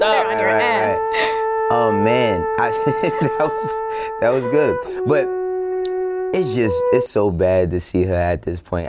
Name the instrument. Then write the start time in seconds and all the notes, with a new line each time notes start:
horn
0.00 A4
4.41 B4
4.85 F#4
6.63 B4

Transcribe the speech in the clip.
They're on your Right, ass. right. Oh man, I that was that was good, but it's just it's so bad to see her at this point.